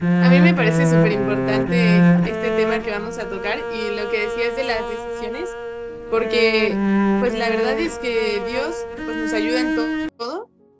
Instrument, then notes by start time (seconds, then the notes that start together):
cello
0.00 F3
0.57 E3
1.10 C3
1.67 F3
2.27 A3
2.80 A#3
6.18 A3
6.70 G3
7.28 A3
7.86 A#3
8.97 D#4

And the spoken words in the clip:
A mí me parece súper importante este tema que vamos a tocar y lo que decías de las decisiones, porque pues la verdad es que Dios pues nos ayuda en todo,